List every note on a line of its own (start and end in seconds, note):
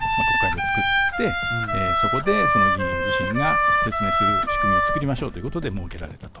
0.00 0.56 A5
0.57 1.12 G5
1.12 1.67 F5
1.67 2.22 E5
2.26 2.78 D5
2.78 3.34 C5
3.34 3.90 D5
3.90 4.46 E5
4.46 5.02 D5